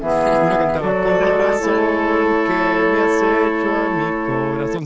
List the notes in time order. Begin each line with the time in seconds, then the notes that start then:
0.00 E3 B3 G#4 E5
0.80 F#3 F#4 A4 D5
1.19 G#3
1.59 A3 E4 C#5